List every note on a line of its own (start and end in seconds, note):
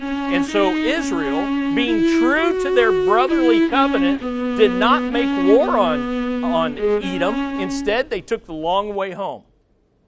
0.00 0.47 C#4
0.48 0.94 D#4
0.95 1.86 C#4
1.86 2.33 E4
2.37 3.28 F#4
3.28 3.70 E4
3.70 4.16 C#4
4.21 5.11 B3
5.11 5.58 C#4
5.59 6.75 B3
6.78 7.01 G#3
7.01 7.94 C#4